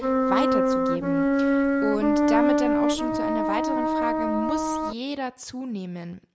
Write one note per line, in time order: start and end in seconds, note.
0.00 0.98 C4
1.00 1.98 C#4
1.99 2.96 D4
2.96 4.93 D#4